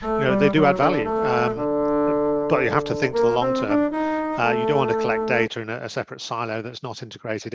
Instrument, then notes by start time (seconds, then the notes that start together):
bassoon
0.02 A3
0.27 G3
0.55 F#3
0.79 D3
1.03 A3
1.55 D3
3.12 A#3
3.40 C4
3.68 D4
3.91 D#4
4.42 A3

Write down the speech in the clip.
you know they do add value. Um, but you have to think to the long term. Uh, you don't want to collect data in a, a separate silo that's not integrated